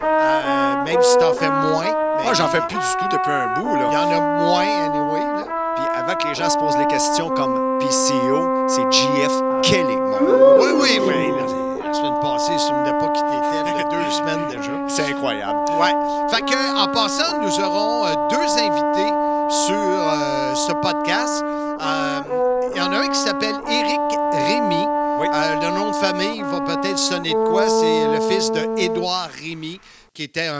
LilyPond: \new Staff \with { instrumentName = "trombone" } { \time 4/4 \tempo 4 = 66 dis'8 cis'8 b8 cis'8 dis'8 e'8 fis'4 | d'2 e'4 d'4 | c'1~ | c'4 d'2. |
cis'4 d'4 cis'4 d'4~ | d'1 | cis'8 b8 cis'4 d'2~ | d'4 cis'4 a2 | }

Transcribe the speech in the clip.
euh, même si tu en fais moins. Moi, j'en fais plus du tout depuis un bout. Là. Il y en a moins, anyway. Là. Puis avant que les gens se posent les questions comme PCO, c'est GF Kelly. mon- Oui, oui, oui. La, la semaine passée, je ne me pas qui t'étais, il y a deux semaines déjà. C'est incroyable. Ouais. Fait que, en passant, nous aurons deux invités sur euh, ce podcast. Euh, y en a un qui s'appelle Éric Rémy. Oui. Euh, le nom de famille va peut-être sonner de quoi? C'est le fils de Édouard Rémy, qui était un.